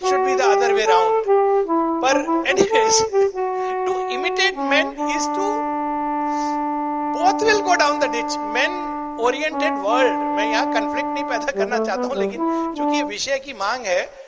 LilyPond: \new Staff \with { instrumentName = "saxophone" } { \time 4/4 \tempo 4 = 146 fis'4 g'4 a'4 g'4 | e'4 d'8 e'8 fis'16 g'16 a'4 g'8 | fis'2. cis'4 | d'1~ |
d'1~ | d'2. cis'4 | d'1 | g8 a8 b8 g8 e'4 d'4 | }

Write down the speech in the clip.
should be the other way round पर anyways to imitate man is to both will go down the ditch man oriented world मैं यहाँ conflict नहीं पैदा करना चाहता हूँ, लेकिन चूँकि विषय की मांग है